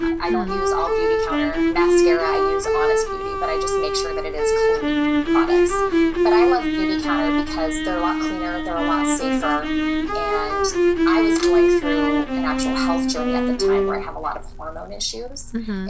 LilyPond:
\new Staff \with { instrumentName = "viola" } { \time 4/4 \tempo 4 = 137 e'8 f'8 g'4 a'4 d'8 e'8 | f'4 g'4 a'4 g'4~ | g'2 a'4 d'4 | e'8 f'8 g'8 e'8 f'4 dis'4 |
d'4 dis'2. | d'4 c'8 d'8 dis'4 gis'4 | g'8 f'8 e'4 f'4 d'4 | c'2 b4 g4 | }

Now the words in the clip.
I don't mm. use all Beautycounter mascara. I use Honest Beauty, but I just make sure that it is clean products. But I love Beautycounter because they're a lot cleaner, they're a lot safer, and I was going through an actual health journey at the time where I have a lot of hormone issues, mm-hmm.